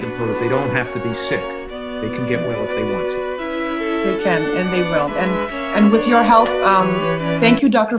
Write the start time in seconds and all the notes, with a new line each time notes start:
0.00 B3 D4 F#4 B4
0.83 A#3 C#4 C#5
1.69 B3 D5
2.53 F#4 B4
3.37 C#4 E4 E5
3.79 A4
4.18 D4 F#5
4.61 B3 D5
5.06 G#3 B4 E5
5.49 A#3 C#4 C#5
5.90 B3 D4 D5
6.32 F#4 B4
6.77 E3 G4 C#5
7.19 C#4 D5
7.41 E5